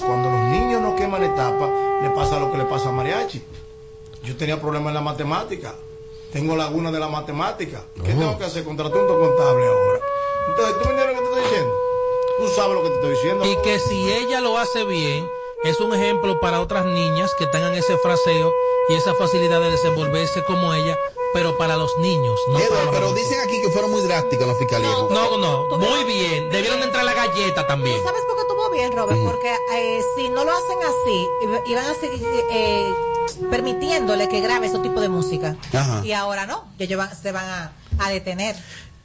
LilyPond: \new Staff \with { instrumentName = "saxophone" } { \time 4/4 \tempo 4 = 54 fis'4 g'2 a'4~ | a'1 | b'4 cis''4 b'2~ | b'2 ais'4 cis''4 |
b'2 cis''4 b'4~ | b'1 | cis''4 b'2.~ | b'4 ais'4 fis'2 | }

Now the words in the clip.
Cuando los niños no queman etapas, le pasa lo que le pasa a Mariachi. Yo tenía problemas en la matemática. Tengo laguna de la matemática. ¿Qué Oh. tengo que hacer? Contraté un contable ahora. Entonces, ¿tú me entiendes lo que te estoy diciendo? Tú sabes lo que te estoy diciendo. Y ¿no? que si ella lo hace bien, es un ejemplo para otras niñas que tengan ese fraseo y esa facilidad de desenvolverse como ella, pero para los niños, no para los pero adultos. dicen aquí que fueron muy drásticos en la fiscalía. No, No, no, muy bien. Debieron de entrar la galleta ¿Tú también. sabes por qué estuvo bien, Robert? Porque eh, si no lo hacen así, iban a seguir eh, permitiéndole que grabe ese tipo de música. Ajá. Y ahora no, que ellos van- se van a, a detener.